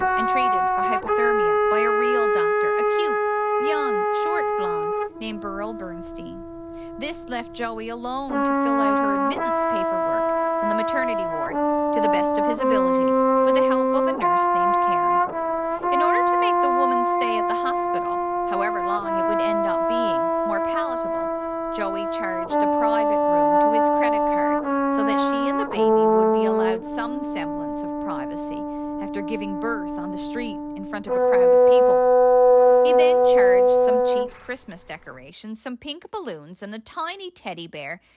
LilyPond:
\new Staff \with { instrumentName = "trombone" } { \time 4/4 \tempo 4 = 56 fis'4 gis'2.~ | gis'8. e'2. cis'16~ | cis'8. e'2 d'4 c'16~ | c'4~ c'16 f'4 e'8 f'4~ f'16~ |
f'4.~ f'16 e'2~ e'16~ | e'4 d'2 cis'4 | a4 d'2.~ | d'4 b2. | }